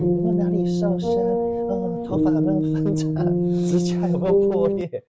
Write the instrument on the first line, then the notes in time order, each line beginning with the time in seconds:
tuba
0.00 F3
1.02 A#3
2.11 D#3
3.17 F3
4.27 G3